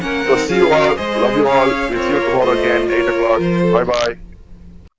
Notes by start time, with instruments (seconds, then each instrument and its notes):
0.00 cello A#3, viola C#4, violin A#4 F#5
0.25 cello C4, viola D#4
0.48 cello C#4, viola F4, violin G#4 F5
0.72 viola F#4, violin A#4
0.95 cello G#3, viola G#4, violin C5 D#5
1.46 cello C#4, violin C#5 F5
1.91 cello C4, violin F4 C#5, viola A#4
2.16 cello A#3
2.39 cello A3, viola F4, violin C5 D#5
2.88 cello A#3, violin A#4 C#5
3.38 cello F3, violin C5
3.61 violin A4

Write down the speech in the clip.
So see you all. Love you all. We'll see you tomorrow again, 8 o'clock. Bye bye.